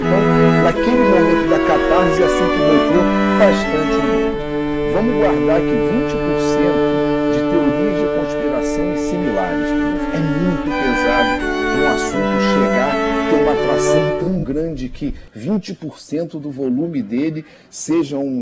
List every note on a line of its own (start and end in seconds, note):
0.00 0.71 E3
0.00 0.73 B3
0.00 0.72 G#4
0.00 0.75 E5
0.71 1.43 G#3
0.71 2.17 E4
0.71 1.47 B4
0.71 1.46 B4
1.44 2.17 A#3
1.44 2.87 F#4
1.44 2.20 C#5
2.17 2.54 B3
2.17 3.61 D4
2.17 2.93 D5
2.54 2.90 A3
2.87 3.59 B4
2.93 3.65 G3
2.93 4.33 E5
3.62 4.33 A3
3.62 4.36 C#4
3.62 10.66 A4
4.33 9.21 D3
4.33 12.86 D4
4.33 10.66 F#5
9.23 9.96 D4
9.96 10.66 C#4
10.66 11.39 B3
10.66 11.38 B4
10.66 11.39 G5
11.39 12.12 A3
11.39 12.12 F#4
11.39 12.09 F#5
12.09 12.83 G3
12.09 12.83 B4
12.09 13.54 E5
12.83 13.55 A3
12.83 13.55 C#4
12.83 14.28 A4
13.55 14.27 D3
13.55 14.27 F#4
13.55 14.27 D5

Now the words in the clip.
Então, naquele momento da catarse, é assim que voltou, bastante humor. Vamos guardar que 20% de teorias de conspiração e similares, Rodolfo, é muito pesado para um assunto chegar, ter uma atração tão grande que 20% do volume dele sejam